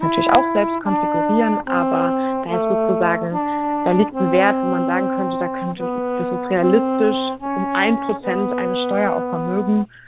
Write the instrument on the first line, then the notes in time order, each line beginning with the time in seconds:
saxophone
0.00 E4
0.81 D4
1.64 C4
2.47 A3
3.30 D4
4.10 C4
5.76 B3
6.58 C4
7.37 C#4
8.20 B3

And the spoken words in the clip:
natürlich auch selbst konfigurieren, aber da ist sozusagen, da liegt ein Wert, wo man sagen könnte, da könnte, das ist realistisch, um ein Prozent eine Steuer auf Vermögen